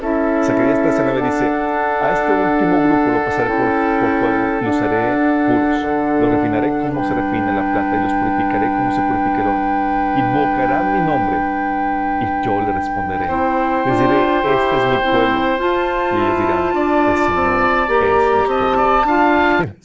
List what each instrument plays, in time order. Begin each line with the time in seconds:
0.00 bassoon C#4, clarinet E4, oboe A4, flute E5
1.14 bassoon D4, clarinet D4, flute F#5
3.45 bassoon C#4, clarinet E4, flute G5
4.61 bassoon D4, clarinet D4, flute F#5
5.81 bassoon D3
6.91 bassoon G3, oboe B4, flute G5
13.27 bassoon C4, clarinet E4, oboe C5
13.86 bassoon D4, clarinet F4
14.43 bassoon E4, clarinet G4
15.02 bassoon C4, clarinet E4
15.58 clarinet F4, bassoon F4, flute A5
16.17 bassoon E4
16.73 bassoon D4, oboe D5
17.34 bassoon C4
17.87 bassoon A#3, clarinet G4, flute A#5
18.46 bassoon C4, oboe D#5, flute A5
18.77 oboe D5
19.04 bassoon D4, clarinet F4, oboe F5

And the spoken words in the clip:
Zacarías 13.9 dice, A este último grupo lo pasaré por, por fuego y los haré puros. Los refinaré como se refina la plata y los purificaré como se purifica el oro. Invocarán mi nombre y yo le responderé. Les diré, este es mi pueblo. Y ellos dirán, el Señor es nuestro Dios.